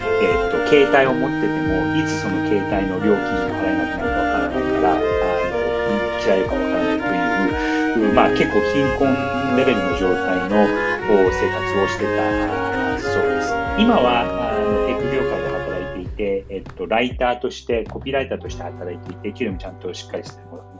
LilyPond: <<
  \new Staff \with { instrumentName = "clarinet" } { \time 4/4 \tempo 4 = 120 f''2 g''2~ | g''2 f''4 g''4 | f''4 dis''2 d''4~ | d''4 dis''4 f''4 fis''4 |
gis''2 f''2 | fis''4 gis''4 ais''2 | gis''4 fis''4 f''2 | dis''2 cis''2 | }
  \new Staff \with { instrumentName = "violin" } { \time 4/4 c''4 ais'2.~ | ais'1~ | ais'8 gis'8 g'4 c''4 ais'4~ | ais'4. a'8 ais'2 |
gis'4 c''4 cis''2~ | cis''4 b'4 ais'8 b'8 cis''4 | c''4 ais'4 gis'4 ais'4~ | ais'4 gis'2. | }
  \new Staff \with { instrumentName = "cello" } { \time 4/4 f'8 c'8 d'4 dis'2~ | dis'2 d'4 dis'4 | d'4 dis'4 f'2~ | f'4 dis'4 f'4 dis'4~ |
dis'4 gis'2. | cis'4 dis'8 f'8 fis'4. f'8 | dis'4 cis'8 dis'8 f'8 dis'8 cis'4~ | cis'4 c'4 f'2 | }
  \new Staff \with { instrumentName = "tuba" } { \time 4/4 a4 ais4 dis2~ | dis2 ais4 dis'4 | ais4 c'8 ais8 a4 ais4~ | ais4 c'4 d'4 dis'4 |
c'4 gis4 cis'4 b4 | ais4 gis4 fis2 | gis4 ais8 c'8 cis'8 c'8 ais8 gis8 | fis4 gis4 cis2 | }
>>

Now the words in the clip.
えっと、携帯を持ってても、いつその携帯の料金が払えなくなるかわからないから、あの、切られるかわからないという、まあ結構貧困レベルの状態の生活をしてたそうです。今はあのテック業界で働いていて、えっと、ライターとして、コピーライターとして働いていて、給料もちゃんとしっかりして